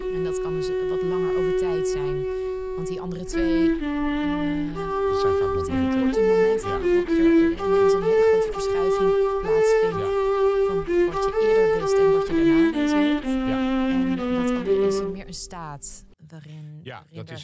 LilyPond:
\new Staff \with { instrumentName = "viola" } { \time 4/4 \tempo 4 = 127 fis'1~ | fis'2. e'4 | d'2 g'2 | c'4 a'4 g'8 f'8 e'4 |
g'4 a'4 g'2 | a'4 g'2 f'8 g'8 | a'4 g'4 e'4 d'4 | c'2 b4 g4 | }